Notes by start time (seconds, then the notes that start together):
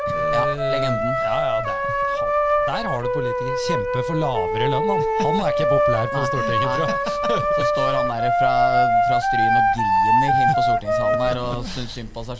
0.00 D5
0.57 E5
1.64 C#5
2.15 D5
2.71 C#5
3.00 B4
4.33 A4
5.43 D5
5.96 C#5
7.04 D5
8.16 F5
9.21 G5
9.77 A5
10.27 G5
10.53 F5
10.84 D#5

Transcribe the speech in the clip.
Ja, Eh, legenden. Ja, ja, det er, han, der har du politiker. Kjempe for lavere lønn, han. Han er ikke populær på Stortinget, tror jeg. Så står han der fra, fra Stryn og griner inn på stortingshallen her og syns synd på seg